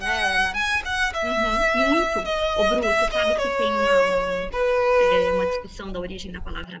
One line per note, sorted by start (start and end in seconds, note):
0.00 0.54 F#5
0.54 0.82 G#5
0.85 1.13 F#5
1.13 2.25 E5
2.25 2.81 D#5
2.82 3.10 E5
3.10 3.37 D#5
3.37 4.49 C#5
4.52 5.64 B4